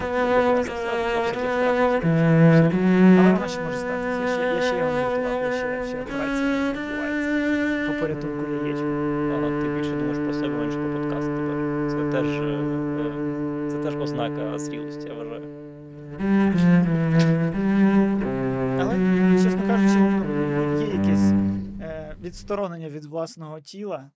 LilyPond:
\new Staff \with { instrumentName = "cello" } { \time 4/4 \tempo 4 = 89 b4 ais4 b4 e4 | fis4 b2.~ | b4 cis'4 d'2 | d1~ |
d1~ | d1 | g8 f8 e4 g4 c4 | fis4 g4 d4 g,4 | }